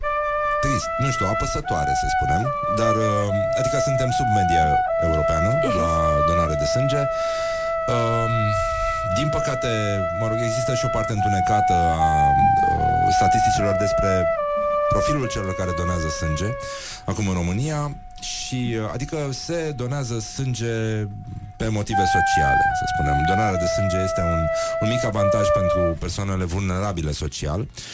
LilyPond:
\new Staff \with { instrumentName = "flute" } { \time 4/4 \tempo 4 = 74 d''4 e''4 fis''4 d''4 | e''4 fis''4 e''4 d''4 | e''1~ | e''4.~ e''16 fis''4 g''4 fis''16~ |
fis''8. e''4 d''4 cis''4~ cis''16~ | cis''8. fis''2.~ fis''16~ | fis''2. g''4 | fis''4 e''2 d''4 | }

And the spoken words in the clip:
trist, nu știu, apăsătoare, să spunem, dar, uh, adică suntem sub media europeană la donare de sânge. Uh, din păcate, mă rog, există și o parte întunecată a uh, statisticilor despre profilul celor care donează sânge acum în România și uh, adică se donează sânge pe motive sociale, să spunem. Donarea de sânge este un, un mic avantaj pentru persoanele vulnerabile social,